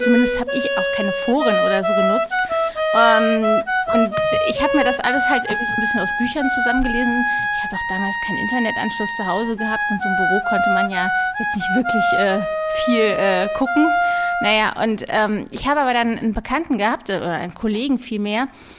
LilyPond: \new Staff \with { instrumentName = "clarinet" } { \time 4/4 \tempo 4 = 132 b'4 cis''2 dis''4 | e''4 fis''8 e''8 dis''4. e''8 | fis''8 e''8 dis''4 cis''4 fis''4 | gis''2 fis''4 gis''4~ |
gis''4 ais''2.~ | ais''4 gis''4 fis''4 f''4 | fis''4 gis''8 fis''8 f''4 dis''4~ | dis''2 f''2 | }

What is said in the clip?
Zumindest habe ich auch keine Foren oder so genutzt. Ähm, und ich habe mir das alles halt irgendwie so ein bisschen aus Büchern zusammengelesen. Ich habe auch damals keinen Internetanschluss zu Hause gehabt und so im Büro konnte man ja jetzt nicht wirklich äh, viel äh, gucken. Naja, und ähm, ich habe aber dann einen Bekannten gehabt, oder einen Kollegen vielmehr,